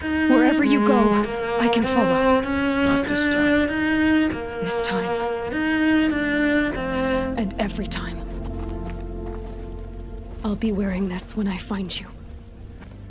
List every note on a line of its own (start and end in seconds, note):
0.01 0.62 D#4
0.63 1.24 G#3
1.24 1.82 A#3
1.82 2.43 C4
2.43 3.04 C#4
3.07 3.68 D4
3.68 4.29 D#4
4.32 5.52 A#3
5.52 6.10 D#4
6.10 6.71 D4
6.75 7.34 C4
7.34 12.84 A#3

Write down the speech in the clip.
Wherever you go, I can follow. Not this time. This time. And every time. I'll be wearing this when I find you.